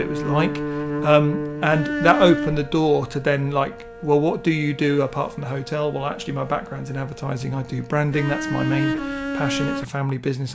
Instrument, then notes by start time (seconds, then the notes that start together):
cello
0.00 D3
1.71 D4
2.55 A#3
8.12 D#4
8.97 C#4